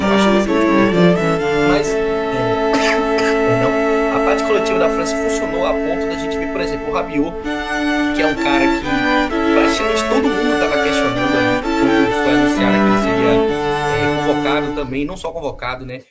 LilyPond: <<
  \new Staff \with { instrumentName = "violin" } { \time 4/4 \tempo 4 = 129 d''4 cis''4 d''8 e''8 f''4 | e''1~ | e''1~ | e''1 |
fis''4. g''8 a''4 g''4 | e''2 fis''2 | g''4 a''8 g''8 fis''4 e''4~ | e''4 fis''2. | }
  \new Staff \with { instrumentName = "violin" } { \time 4/4 ais'4 a'2.~ | a'1~ | a'1~ | a'1~ |
a'2. b'4 | a'4 cis''4 d''2~ | d''4 a'2 b'4 | a'1 | }
  \new Staff \with { instrumentName = "viola" } { \time 4/4 g'8 f'8 e'4 f'8 cis'8 d'4 | cis'1~ | cis'1~ | cis'1 |
d'2 e'4 d'4 | e'4 a'2. | d'4 e'4 d'2 | cis'4 d'2. | }
  \new Staff \with { instrumentName = "cello" } { \time 4/4 g4 a8 g8 f8 e8 d4 | a1~ | a1~ | a1 |
d'2 cis'4 b4 | cis'4 a4 d'4 cis'4 | b4 cis'4 d'4 g4 | a4 d2. | }
>>